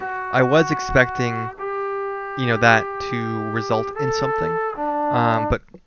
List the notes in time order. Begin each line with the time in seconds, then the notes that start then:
0.00 F#4
1.58 G4
3.95 A4
4.75 D4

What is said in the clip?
I was expecting you know that to result in something. Um, but